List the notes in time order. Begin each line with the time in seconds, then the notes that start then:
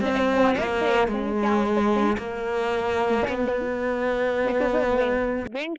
0.00 C4
0.58 A#3
1.08 G#3
2.18 A#3
3.27 B3